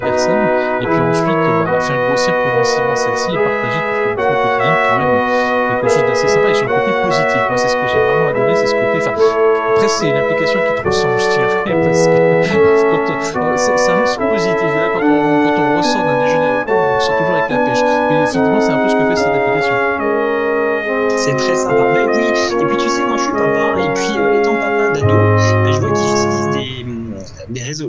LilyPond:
<<
  \new Staff \with { instrumentName = "trumpet" } { \time 4/4 \tempo 4 = 72 b'4. cis''8 dis''2 | e''4 fis''8 e''8 dis''4 e''4 | fis''8 e''8 dis''4 e''4 cis''4 | e''4 d''4 e''2 |
d''4 e''4 fis''4 gis''4 | a''4 gis''4 fis''4 f''4 | dis''2 f''8 dis''8 cis''4 | dis''8 f''16 fis''16 f''4 dis''4 cis''4 | }
  \new Staff \with { instrumentName = "horn" } { \time 4/4 fis'4 gis'8 ais'8 b'2~ | b'4 cis''4 b'2 | cis''4 b'2 a'4 | b'4 a'4 gis'4 a'4 |
b'4 a'2 b'4 | cis''4 b'4 a'8 gis'4. | ais'4 gis'8 fis'8 f'2 | ais'4 gis'4. fis'8 f'4 | }
  \new Staff \with { instrumentName = "trombone" } { \time 4/4 dis'4 e'4 fis'2 | gis'4 fis'2 gis'4 | fis'2 e'2~ | e'4 fis'4 b4 cis'4 |
fis'4 e'4 d'2 | fis'8 e'8 d'4 dis'4. cis'8~ | cis'4 c'2 cis'4~ | cis'2 c'4 gis4 | }
  \new Staff \with { instrumentName = "tuba" } { \time 4/4 b4 e4 b4 ais4 | gis4 ais4 b4 ais8 gis8 | ais4 b8 a8 gis4 a4 | gis4 fis4 e4 a4 |
b4 cis'4 d'4 b4 | a4 b4 c'4 cis'4 | gis2 a4 ais4 | gis8 fis8 gis4 gis,4 cis4 | }
>>